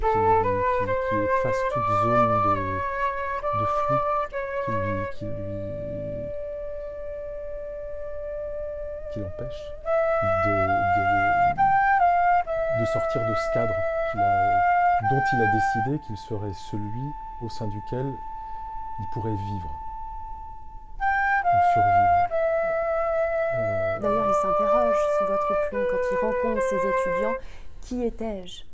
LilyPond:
\new Staff \with { instrumentName = "flute" } { \time 4/4 \tempo 4 = 70 a'8 b'8 c''4 d''4 cis''4 | d''4 cis''4 d''2~ | d''2.~ d''8 e''8~ | e''8 f''4 g''8 f''8 e''4.~ |
e''8 f''4 g''4 a''4.~ | a''1~ | a''8 g''8 f''4 e''2 | d''2 b'4 c''4 | }